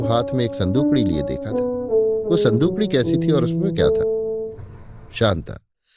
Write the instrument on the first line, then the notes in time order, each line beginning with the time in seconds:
tuba
0.00 C#4
0.75 D4
1.12 C#4
1.51 B3
1.88 A3
2.24 G#3
2.64 F#3
3.03 E3
3.77 A3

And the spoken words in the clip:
हाथ में एक संदूकड़ी लिए देखा था। वो संदूकड़ी कैसी थी और उसमें क्या था? शांता,